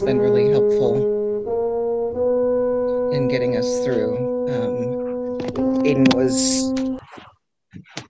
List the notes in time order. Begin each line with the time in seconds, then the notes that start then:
0.00 G#3
1.45 A#3
2.14 B3
5.56 C4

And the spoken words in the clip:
been really helpful in getting us through. Um, Aiden was